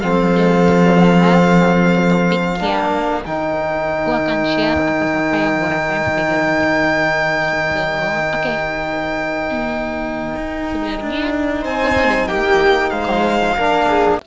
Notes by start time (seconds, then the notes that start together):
0.00 F3 C4 A4 F5
2.58 A#3 D4 A#4
3.25 D#3 D#4 G5
10.36 D#4
11.01 D4
11.61 C4 C5 G#5
12.27 A#3 G4 G5
12.89 G#3 C5 F5
13.56 A#3 D4 A#4
13.87 G#4